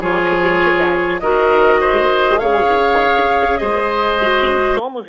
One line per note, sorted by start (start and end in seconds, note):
0.00 1.21 F3
0.00 1.21 F4
0.00 1.20 G#4
0.00 1.19 C#5
1.19 2.41 D#3
1.19 2.40 F#4
1.19 1.80 A#4
1.19 2.38 D#5
1.80 2.39 C5
2.38 3.61 C#3
2.38 4.20 G#4
2.38 3.59 C#5
2.38 3.57 F5
3.57 4.79 G#3
3.57 4.79 C5
3.57 4.77 D#5
4.20 4.79 F#4